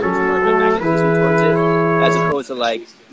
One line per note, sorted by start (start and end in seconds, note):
0.00 0.80 F#3
0.00 0.39 C#4
0.00 0.77 F#4
0.00 0.78 A4
0.44 0.81 A3
0.79 2.32 E3
0.79 2.32 E4
0.79 2.32 G#4
0.79 1.55 B4
1.55 2.32 C#5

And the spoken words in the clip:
There's more of a magnetism towards it as opposed to like,